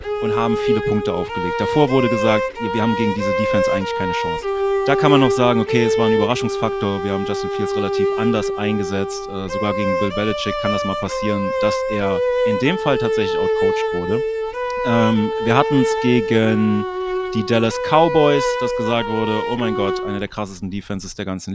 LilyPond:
\new Staff \with { instrumentName = "violin" } { \time 4/4 \tempo 4 = 95 gis'2 ais'4 c''4 | ais'4 c''4 ais'4 g'4~ | g'4 a'4 g'2~ | g'2. c''4 |
d''4. c''4. b'4 | a'2. b'4 | a'2 fis'2 | b'2 ais'4 fis'4 | }